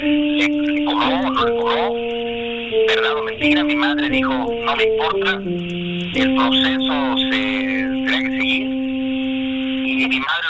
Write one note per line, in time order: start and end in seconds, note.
0.00 1.02 D4
1.03 1.37 C4
1.38 2.70 A#3
2.70 3.38 A3
3.40 4.08 D4
4.09 4.43 C4
4.43 4.77 A#3
4.77 5.10 A3
5.10 5.44 G3
5.44 6.12 F3
6.15 10.23 C4